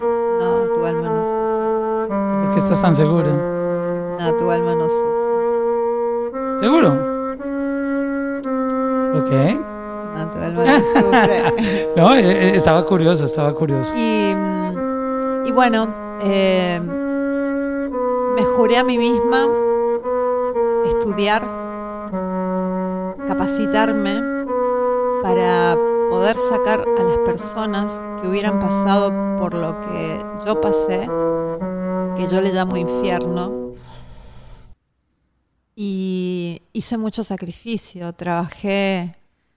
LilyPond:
\new Staff \with { instrumentName = "bassoon" } { \time 4/4 \tempo 4 = 57 ais4 a4 g4 f4 | ais2 c'4 cis'4 | c'4 gis4 ais4 dis4~ | dis4 dis'4 c'4 gis4 |
cis'4 b4 ais4 b8 ais8 | gis4 fis4 cis'4~ cis'16 b8. | ais4 b8 ais8 gis4 g4 | gis4 dis8 e8 fis4 b,4 | }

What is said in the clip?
No, tu alma no sufre. ¿Y por qué estás tan segura? No, tu alma no sufre. ¿Seguro? Ok. No, tu alma no sufre. No, eh, eh, estaba curioso, estaba curioso. Y, mm, y bueno, eh, me juré a mí misma estudiar, capacitarme para poder sacar a las personas que hubieran pasado por lo que yo pasé, que yo le llamo infierno. Y hice mucho sacrificio, trabajé